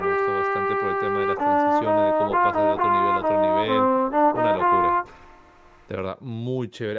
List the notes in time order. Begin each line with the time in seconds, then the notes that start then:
0.00 G4
1.38 D4
1.84 D#4
2.32 F4
2.53 D#4
2.77 F4
3.21 D#4
3.66 C4
4.11 D4
4.36 D#4
4.59 F4